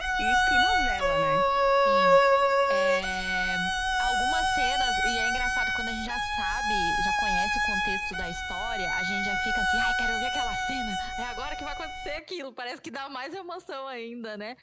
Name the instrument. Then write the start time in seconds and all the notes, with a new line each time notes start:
violin
0.00 F#5
0.99 C#5
3.02 F#5
6.08 G#5
8.13 F#5